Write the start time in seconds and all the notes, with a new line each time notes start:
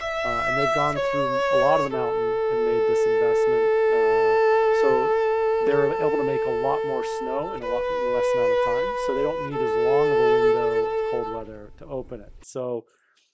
0.00 E5
0.95 C#5
1.90 A4
7.61 B4
9.50 A4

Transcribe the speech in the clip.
Uh, and they've gone through a lot of the mountain and made this investment. Uh, so they're able to make a lot more snow in a lot in less amount of time. So they don't need as long of a window of cold weather to open it. So